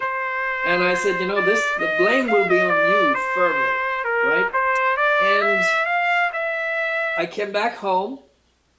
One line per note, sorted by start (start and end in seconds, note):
0.00 1.35 C5
1.35 1.79 D5
1.79 2.24 D#5
2.27 2.49 F5
2.49 2.69 D#5
2.69 3.14 D5
3.14 4.04 C5
4.04 4.49 A#4
4.53 4.96 C5
4.96 5.41 D5
5.41 5.85 E5
5.85 6.30 F5
6.32 7.22 E5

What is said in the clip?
and I said, "You know, this the blame will be on you firmly, right?" And I came back home,